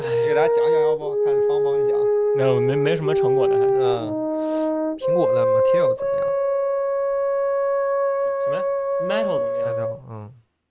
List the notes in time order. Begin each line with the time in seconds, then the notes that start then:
0.00 A#4
1.01 G#4
3.01 G4
3.97 D#4
5.00 C5
5.97 C#5